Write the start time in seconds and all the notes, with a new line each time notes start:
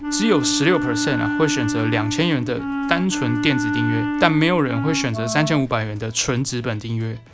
0.00 D4
2.55 C#4
3.07 D4
4.63 C#4
5.10 A3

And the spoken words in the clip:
只有十六 percent 啊会选择两千元的单纯电子订阅，但没有人会选择三千五百元的纯纸本订阅。